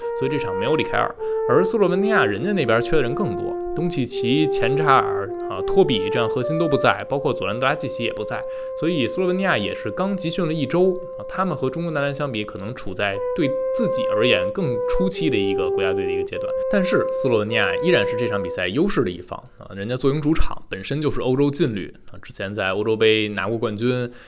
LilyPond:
\new Staff \with { instrumentName = "horn" } { \time 4/4 \tempo 4 = 103 ais'2 a'4 g'4 | f'2. g'4~ | g'4 f'8 g'8 a'4 d''4 | c''1~ |
c''1~ | c''2~ c''8 b'8 c''4~ | c''4 b'4 g'2 | c''2 b'2 | }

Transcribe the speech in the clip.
所以这场没有李凯尔。而斯洛文尼亚人家那边缺的人更多，东契奇、钱查尔啊、托比这样核心都不在，包括佐兰德拉季奇也不在，所以斯洛文尼亚也是刚集训了一周啊。他们和中国男篮相比，可能处在对自己而言更初期的一个国家队的一个阶段。但是斯洛文尼亚依然是这场比赛优势的一方啊，人家坐拥主场，本身就是欧洲劲旅啊，之前在欧洲杯拿过冠军。